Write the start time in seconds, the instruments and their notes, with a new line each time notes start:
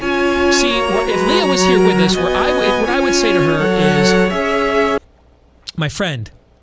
0.00 cello C#4, viola F4, violin C#5 G#5
0.70 cello A#3, viola F#4, violin A#5
1.07 cello G#3, violin B4
1.41 cello F#3, violin C#5
1.75 violin A#4
2.13 cello B3, violin D#5 G#5
2.84 cello C#4, viola F4, violin C#5
3.58 cello F#3, viola A4, violin F#5
4.30 cello C#4, viola G#4, violin E5